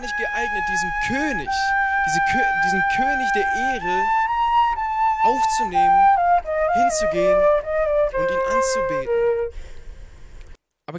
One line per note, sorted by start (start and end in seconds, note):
0.00 1.43 G#5
1.45 3.80 G5
3.80 4.27 A5
4.27 4.74 A#5
4.75 5.70 A5
5.73 6.16 G5
6.16 6.40 F5
6.44 6.68 D#5
6.68 6.89 F5
6.89 7.13 D#5
7.14 7.61 D5
7.63 7.86 D#5
7.86 8.10 D5
8.12 9.04 C5
9.04 9.52 A#4